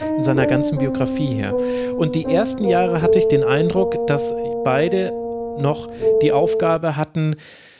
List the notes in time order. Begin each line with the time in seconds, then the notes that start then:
0.00 D#4
0.39 D4
0.75 C4
1.48 B3
2.24 C4
2.63 A#3
3.02 A3
3.74 A#3
6.00 A3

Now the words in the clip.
in seiner ganzen Biografie her. Und die ersten Jahre Jahre hatte ich den Eindruck, dass beide noch die Aufgabe hatten,